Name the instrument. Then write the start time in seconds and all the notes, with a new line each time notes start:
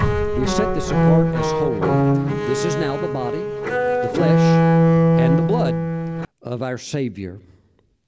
double bass
0.00 G#3
0.45 F#3
0.91 E3
1.38 D#3
1.86 C#3
2.28 G#3
3.69 B3
4.17 E3